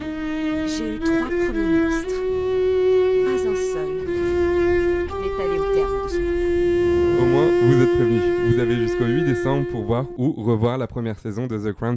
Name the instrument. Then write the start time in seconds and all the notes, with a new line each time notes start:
viola
0.00 D#4
1.00 E4
1.28 F4
1.53 E4
2.03 F#4
4.06 F4
5.08 G4
6.11 F4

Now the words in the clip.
j'ai eu trois premiers ministres. Pas un seul n'est allé au terme de son mandat. Au moins, vous êtes prévenus. Vous avez jusqu'au 8 décembre pour voir ou revoir la première saison de The Crown